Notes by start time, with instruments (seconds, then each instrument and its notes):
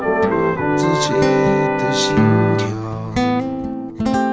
0.00 tuba F#3, trombone A3, horn A4, trumpet D5
0.28 tuba E3, horn G4, trumpet C5
0.55 tuba D3, trombone D4, horn F#4, trumpet B4
0.82 trumpet C5
1.09 tuba G3, horn G4, trumpet B4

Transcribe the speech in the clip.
自己的心跳。